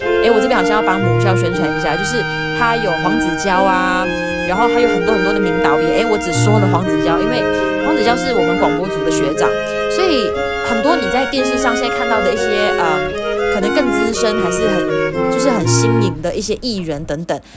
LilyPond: <<
  \new Staff \with { instrumentName = "violin" } { \time 4/4 \tempo 4 = 119 f''2. g''4~ | g''1 | gis''4 f''4 g''8. f''4~ f''16~ | f''4. dis''2 f''8~ |
f''4. dis''2~ dis''8~ | dis''8 f''4 fis''4 gis''8 fis''8 f''8~ | f''8 fis''4 f''8 dis''8 f''8 fis''8 f''8 | dis''4. cis''8 c''4 ais'4 | }
  \new Staff \with { instrumentName = "clarinet" } { \time 4/4 c''4 ais'2.~ | ais'2. c''4~ | c''4 ais'2.~ | ais'4 gis'8 g'4 c''4.~ |
c''8 ais'8 gis'8 g'4 c''4.~ | c''8 cis''2 dis''4 cis''8~ | cis''2~ cis''16 ais'16 b'8 f'4 | ais'4 c''8 ais'8 a'4 f'4 | }
  \new Staff \with { instrumentName = "clarinet" } { \time 4/4 f'8 c'8 d'8 dis'8 f'4 dis'4~ | dis'1~ | dis'4 d'4 dis'2~ | dis'8 d'4 dis'2~ dis'8~ |
dis'8 d'4 dis'4 gis'4.~ | gis'4. ais'4 gis'4.~ | gis'8 fis'4. gis'4 cis'4 | fis'2 c'8 cis'16 dis'16 cis'4 | }
  \new Staff \with { instrumentName = "tuba" } { \time 4/4 a4 ais4 ais,4 dis4~ | dis2 dis'4 c'4 | f4 ais8 gis8 g8 gis8 ais4~ | ais8 ais,4 dis4 gis8 g8 gis8 |
f8 ais4 dis4 gis4.~ | gis8 cis'4 c'8 ais8 c'4 cis'8 | b8 ais8 gis8 fis8 gis4 ais8 gis8 | fis8 f8 dis4 f4 ais,4 | }
>>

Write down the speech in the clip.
诶，我这边好像要帮母校宣传一下，就是他有黄子佼啊。然后还有很多很多的名导演。诶，我只说了黄子佼，因为黄子佼是我们广播组的学长，所以很多你在电视上现在看到的一些，嗯，可能更资深还是很就是很新颖的一些艺人等等，